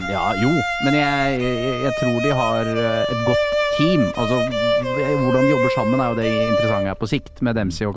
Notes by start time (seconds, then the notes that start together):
0.00 F5
1.40 D#5
2.75 D5
4.14 D#5
4.51 D5
4.82 C5
6.21 D5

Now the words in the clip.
men, ja, jo, men jeg, jeg, jeg tror de har eh, et godt team. Altså, hvordan de jobber sammen er jo det interessante her på sikt, med Dempsey og